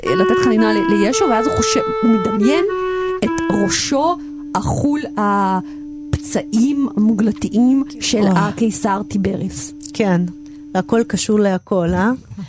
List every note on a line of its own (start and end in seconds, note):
0.04 0.55 F#4
0.55 1.08 E4
1.10 2.40 A4
2.40 2.66 G4
2.66 3.19 F#4
3.23 3.76 E4
3.76 11.25 D4